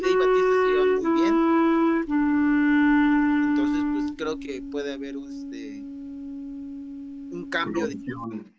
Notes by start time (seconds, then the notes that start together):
0.00 F#4
1.01 E4
2.07 D4
4.13 C#4